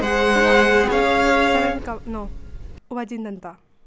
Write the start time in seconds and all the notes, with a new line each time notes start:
0.00 G#3 G#4 C5 F#5
0.90 C#4 C#5 F5